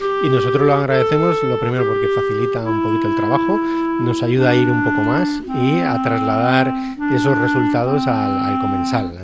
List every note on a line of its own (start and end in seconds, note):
0.00 0.85 G4
0.87 1.74 A4
1.75 2.62 G4
2.62 4.35 E4
4.35 5.44 D4
5.45 6.96 C4
6.96 7.81 D4
7.81 9.12 C4